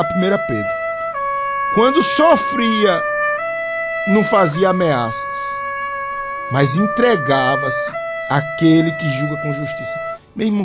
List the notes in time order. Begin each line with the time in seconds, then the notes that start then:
0.00 E5
1.13 C#5
2.83 D5
3.38 E5
4.53 C#5
6.76 D5
7.92 E5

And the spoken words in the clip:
1 Pedro. Quando sofria, não fazia ameaças, mas entregava-se àquele que julga com justiça. Mesmo